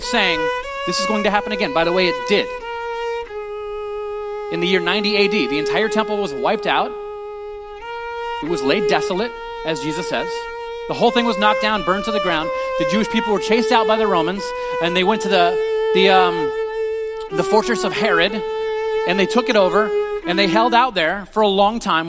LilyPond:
\new Staff \with { instrumentName = "violin" } { \time 4/4 \tempo 4 = 92 b'4 cis''4 b'2 | ais'4 gis'2.~ | gis'1 | ais'4 gis'4 ais'2~ |
ais'4 c''4 d''4 c''4 | ais'8 a'4. b'4 a'4~ | a'2~ a'8 g'8 fis'8 gis'8 | a'2 gis'4 e'4 | }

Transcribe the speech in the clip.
saying, this is going to happen again. By the way, it did. In the year 90 AD, the entire temple was wiped out. It was laid desolate, as Jesus says. The whole thing was knocked down, burned to the ground. The Jewish people were chased out by the Romans, and they went to the the, um, the fortress of Herod, and they took it over, and they held out there for a long time